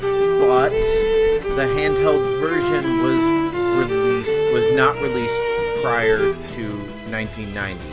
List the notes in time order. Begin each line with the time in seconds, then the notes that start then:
0.00 G4
0.70 A4
1.42 G4
2.49 F4
2.83 E4
3.53 F4
3.88 G4
4.24 A4
4.93 A#4
6.00 A4
6.18 G4